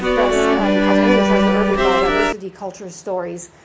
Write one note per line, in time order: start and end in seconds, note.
0.00 0.29 B3
0.00 0.59 F#4
0.00 1.76 D5
0.29 0.57 A3
0.29 0.60 C#4
0.57 1.74 G3
0.57 1.18 D4
0.57 1.76 B4
1.18 2.33 G4
1.75 2.04 C4
1.75 2.06 C5
1.75 2.33 E5
2.06 2.33 D4
2.06 2.33 A#4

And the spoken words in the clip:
das ähm, auf Englisch also Urban Biodiversity Culture Stories